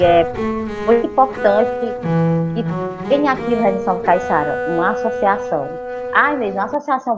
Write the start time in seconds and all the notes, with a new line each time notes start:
0.01 B3
0.36 A3
0.67 G#3
1.36 B3
2.03 E3
2.69 F#3
3.03 G#3
3.38 A#3
4.06 B3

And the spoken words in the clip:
é muito importante que tem aqui no Redenção Caiçara uma associação. Ah, mesmo, a associação